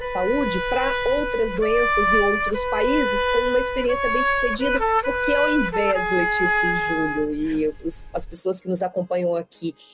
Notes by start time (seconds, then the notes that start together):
0.00 B4
1.60 D5
2.53 B4
3.88 C#5
4.59 B4
4.79 A4
5.03 B4
5.72 A4
5.93 G#4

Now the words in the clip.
de Saúde para outras doenças e outros países, como uma experiência bem sucedida, porque ao invés, Letícia e Júlio, e os, as pessoas que nos acompanham aqui,